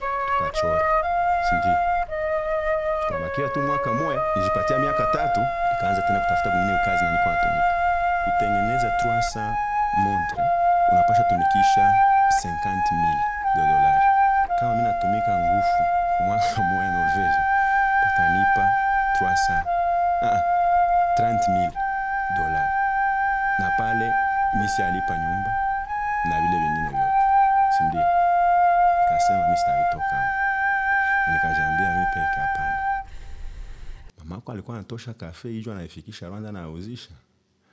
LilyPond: \new Staff \with { instrumentName = "flute" } { \time 4/4 \tempo 4 = 58 cis''8 dis''8 f''4 dis''4 cis''4 | dis''4 f''2.~ | f''4 gis''4 f''4 g''4 | gis''4 g''4 f''2 |
g''2. f''4~ | f''4 g''2.~ | g''4 gis''4 g''4 f''4~ | f''4 g''2. | }